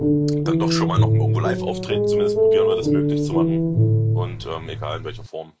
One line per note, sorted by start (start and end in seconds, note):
0.00 0.45 D3
0.45 0.92 E3
0.95 1.42 A2
1.43 1.89 F#3
1.89 2.35 G#3
2.35 2.82 A3
2.82 3.30 D3
3.31 3.75 E3
3.75 4.22 A2